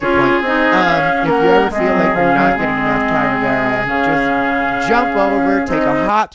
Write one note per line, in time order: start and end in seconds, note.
0.00 0.41 C#4
0.00 0.44 F4
0.00 1.27 G#4
0.00 0.41 C#5
0.41 0.83 C4
0.41 0.84 D#4
0.41 0.84 D#5
0.84 1.70 C#4
0.84 1.25 C#4
0.84 1.27 F5
1.25 1.68 A#3
1.25 1.70 A#4
1.25 1.72 F#5
1.70 1.91 G#3
1.70 2.17 C4
1.70 6.09 G#4
1.70 2.15 D#5
1.92 2.13 F#3
2.13 2.35 F3
2.13 2.55 C#4
2.13 2.57 F5
2.35 2.56 F#3
2.55 3.85 G#3
2.55 3.84 C4
2.55 3.87 D#5
3.84 5.25 C#3
3.84 5.66 C#4
3.84 5.68 F5
5.25 5.66 C#4
5.66 6.09 C4
5.66 6.09 D#4
5.66 6.09 D#5